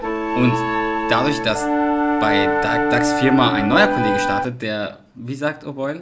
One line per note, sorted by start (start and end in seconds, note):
0.00 1.48 A3
0.00 1.47 E4
0.00 1.47 C#5
0.00 1.49 A5
1.47 4.43 D4
1.47 2.21 D4
1.47 3.68 A4
1.47 3.73 F#5
2.21 2.95 D3
2.96 3.33 D4
3.33 3.70 C#4
3.68 4.44 B3
3.68 4.42 B4
3.68 4.44 G5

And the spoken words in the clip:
Und dadurch, dass bei Doug- Dougs Firma ein neuer Kollege startet, der, wie sagt O'Boyle?